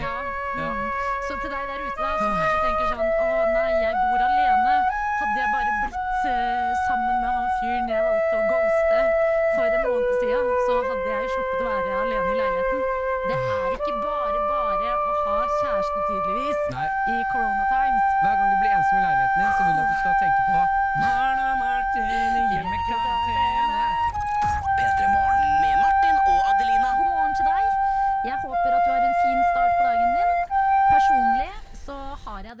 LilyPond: \new Staff \with { instrumentName = "flute" } { \time 4/4 \tempo 4 = 61 cis''2 dis''4 e''4 | fis''4 gis''4 fis''2 | e''2 b'4 c''4~ | c''2 d''2~ |
d''4 g''2.~ | g''2. ais''4~ | ais''8 gis''8 g''2.~ | g''4 f''2 g''4 | }